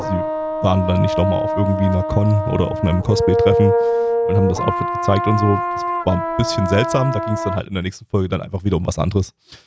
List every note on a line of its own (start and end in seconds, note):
0.00 3.03 D#4
3.03 4.55 A#3
4.57 6.07 F4
6.07 7.59 E4